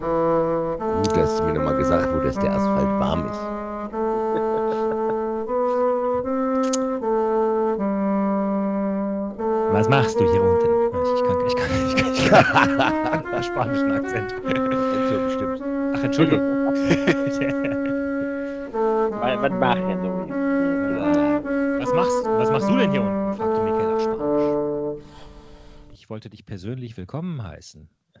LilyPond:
\new Staff \with { instrumentName = "bassoon" } { \time 4/4 \tempo 4 = 77 e4 a4 c'4 g4 | gis4 a2 b4 | c'4 a4 g2 | a4 ais4 b4 c'4 |
cis'8 dis'8 f'8 cis'8 fis'8 c'4. | cis'1 | a8 gis8 fis4 cis'4 d'8 cis'8 | b8 a8 g4 a4 d4 | }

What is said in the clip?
Gut, dass mir nochmal gesagt wurde, dass der Asphalt warm ist. Was machst du hier unten? Ich kann, ich kann, ich kann, ich kann einen spanischen Akzent. Enzo bestimmt. Ach, Entschuldigung. Was, was mach ich du hier? Nee. Ah, Was machst, was machst du denn hier unten? fragte Michael auf Spanisch. Ich wollte dich persönlich willkommen heißen.